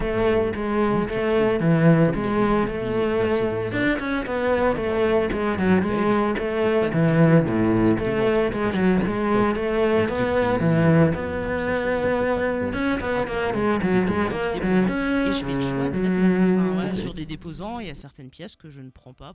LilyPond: \new Staff \with { instrumentName = "cello" } { \time 4/4 \tempo 4 = 113 a4 gis4 a4 e4 | gis4 a2 d'8 cis'8 | b4 a4 gis8 fis8 gis4 | a4 e4 a,4 a4 |
gis8 fis8 gis4 a4 b4 | e4 b2. | cis'8 b8 ais8 gis8 fis8 gis8 ais8 fis8 | cis'4 cis4 fis2 | }